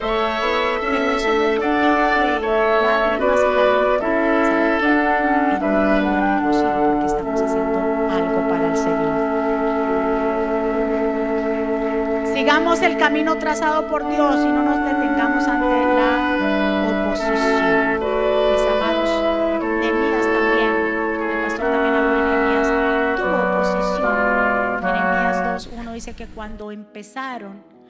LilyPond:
<<
  \new Staff \with { instrumentName = "flute" } { \time 4/4 \tempo 4 = 75 e''2 fis''4 e''4 | d''4 e''4 fis''4 e''8 fis''16 g''16 | fis''4 e''2.~ | e''1~ |
e''4. fis''2~ fis''8~ | fis''8 e''2 d''4 e''8~ | e''8 cis''2~ cis''8 e''4~ | e''4 d''2 cis''4 | }
  \new Staff \with { instrumentName = "oboe" } { \time 4/4 cis''4 e''4 d''4 cis''4 | b'4 a'2 b'4 | a'1~ | a'1~ |
a'2.~ a'8 b'8~ | b'4. a'4 b'4.~ | b'8 a'2 gis'8 fis'4~ | fis'2 f'4 fis'4 | }
  \new Staff \with { instrumentName = "clarinet" } { \time 4/4 a'1 | fis'4 e'4 d'8 cis'8 d'4~ | d'4 cis'2.~ | cis'1~ |
cis'4. d'2~ d'8~ | d'4. cis'4 fis'4 e'8~ | e'2. cis'4~ | cis'4 fis4 gis4 ais4 | }
  \new Staff \with { instrumentName = "bassoon" } { \time 4/4 a8 b8 cis'8 a8 d'4 a4 | b4 cis'4 d'4 g4 | d4 a2.~ | a1~ |
a4. d'4 cis'4 b8~ | b8 g4 a2 gis8~ | gis8 a2~ a8 ais4~ | ais4 b4 b,4 fis4 | }
>>